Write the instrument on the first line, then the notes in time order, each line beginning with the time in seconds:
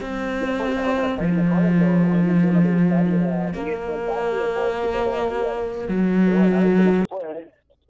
cello
0.00 C4
1.19 F3
3.53 A#3
5.88 F#3